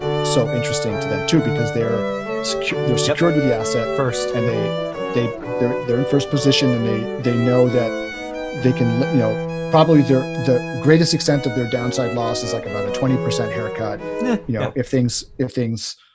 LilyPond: <<
  \new Staff \with { instrumentName = "violin" } { \time 4/4 \tempo 4 = 133 d''4 fis''4 g''4 fis''4 | e''2 d''4 fis''4 | e''4 d''8 cis''8 d''4 cis''4 | b'4 d''2. |
e''4 fis''4. g''4.~ | g''4 gis''2.~ | gis''4 fis''4. e''8 dis''4 | e''8 dis''8 cis''2 b'4 | }
  \new Staff \with { instrumentName = "horn" } { \time 4/4 a'4 d''4 e''4. d''8~ | d''4 cis''4 a'4 d''4 | cis''4 b'2 ais'4 | fis'4 b'4 d''8 c''8 b'8 a'8 |
g'4 c''4 b'2~ | b'1~ | b'2 fis'2 | b'2 ais'4 gis'4 | }
  \new Staff \with { instrumentName = "horn" } { \time 4/4 fis'4 a'2. | b'4 a'8 g'8 fis'4 a'4~ | a'8 g'8 fis'4 g'8 e'8 cis'8 d'16 e'16 | d'4 fis'8 g'8 a'4 g'8 fis'8 |
e'2 dis'4 e'4~ | e'1~ | e'4 dis'4 cis'4 dis'8 cis'8 | b4 gis'4 fis'8 e'8 dis'4 | }
  \new Staff \with { instrumentName = "double bass" } { \time 4/4 d2 cis4 d4 | g4 a4 d4 d'4 | a4 b4 e4 fis4 | b,4 b4 fis4 g4 |
c'4 a4 b4 e4~ | e1~ | e4 b4 ais4 b8 ais8 | gis8 fis8 e4 fis4 gis4 | }
>>